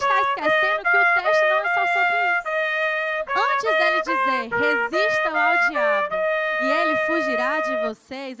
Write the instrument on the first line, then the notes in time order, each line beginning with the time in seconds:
trumpet
0.00 C#5
0.41 D#5
0.83 F5
1.24 D#5
1.63 F5
2.45 D#5
3.27 C#5
3.65 D#5
4.06 C5
4.51 A#4
4.92 D#5
5.33 F5
5.73 D5
6.10 D#5